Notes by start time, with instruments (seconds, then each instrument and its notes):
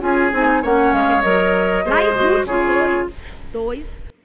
0.00 bassoon C#4, clarinet F4, oboe G#4, flute G#5
0.31 bassoon C4, clarinet D#4
0.62 bassoon A#3, clarinet C#4, oboe C#5, flute F#5
0.93 bassoon G#3, flute F5
1.21 bassoon F#3, clarinet A#4, flute D#5
1.84 bassoon G#3, clarinet G#4, oboe C5
2.15 clarinet F#4
2.44 bassoon C#3, clarinet F4, oboe G#4, flute C#5